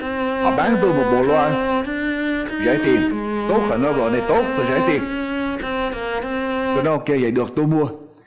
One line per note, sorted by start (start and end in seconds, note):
0.00 0.61 C4
0.61 1.23 B3
1.26 1.84 C4
1.84 2.47 D4
2.49 3.10 D#4
3.10 3.73 G#3
3.73 4.35 A#3
4.36 4.96 C4
4.96 5.59 C#4
5.62 5.92 C4
5.92 6.22 A#3
6.22 6.85 C4